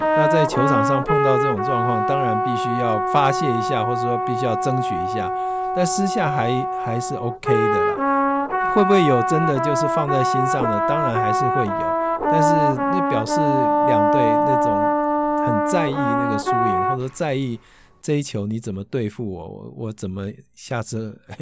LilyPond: \new Staff \with { instrumentName = "trombone" } { \time 4/4 \tempo 4 = 113 dis'4 cis'4 gis'4 fis'4~ | fis'1~ | fis'1~ | fis'2 gis'4 cis'4 |
fis'2 e'4 fis'4 | e'4 fis'4 e'4 d'4 | cis'4 d'2.~ | d'2 cis'4 fis'4 | }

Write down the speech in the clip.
那在球场上碰到这种状况，当然必须要发泄一下，或者说必须要争取一下。但私下还还是 OK 的啦。会不会有真的就是放在心上的？当然还是会有。但是那表示两队那种很在意那个输赢，或者说在意这一球你怎么对付我，我我怎么下次